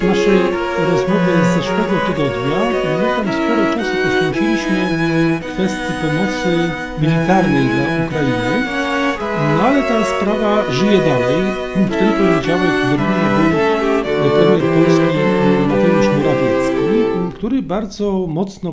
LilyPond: <<
  \new Staff \with { instrumentName = "violin" } { \time 4/4 \tempo 4 = 111 cis''1~ | cis''4 dis''4 e''4 fis''4 | gis''2 fis''2~ | fis''4 gis''2 fis''4~ |
fis''4 e''2 dis''4~ | dis''2 e''4 fis''4 | e''2 d''4 c''4~ | c''4 b'4 c''4 a'4 | }
  \new Staff \with { instrumentName = "violin" } { \time 4/4 gis'4 ais'4 b'4 ais'8 b'8 | cis''4. b'8 ais'4 b'4~ | b'1~ | b'1 |
cis''4 b'4 cis''4 b'4~ | b'2 a'8 g'8 fis'4 | b'4 a'8 g'8 fis'4 g'4 | a'4 g'2. | }
  \new Staff \with { instrumentName = "viola" } { \time 4/4 f'4. fis'8 gis'2 | fis'2 e'4 fis'4 | e'8 dis'8 e'4 dis'2~ | dis'4 e'2 dis'4 |
cis'4 gis'4 fis'2~ | fis'2 e'4 d'4~ | d'4 cis'4 a4 e'4 | d'2 e'2 | }
  \new Staff \with { instrumentName = "cello" } { \time 4/4 cis'8 c'8 ais4 f4 fis8 gis8 | ais4 b4 cis'4 dis'4 | e'4 e4 b2~ | b4 e8 fis8 gis8 e8 b4 |
ais4 gis4 ais4 b4~ | b2 cis'4 d'4 | g4 a4 d4 e4 | fis4 g4 c2 | }
>>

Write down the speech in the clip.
naszej rozmowy z zeszłego tygodnia. My tam sporo czasu poświęciliśmy kwestii pomocy militarnej dla Ukrainy. No ale ta sprawa żyje dalej. W ten poniedziałek w Berlinie był premier Polski Mateusz Morawiecki, który bardzo mocno